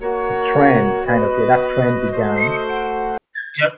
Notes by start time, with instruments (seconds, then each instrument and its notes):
0.00 bassoon A#3, clarinet F#4, oboe C#5, flute F#5
1.04 bassoon B3, oboe B4, flute D#5
2.12 bassoon A3, oboe C5
2.67 flute F#5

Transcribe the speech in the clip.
a trend kind of here. That trend began Yep.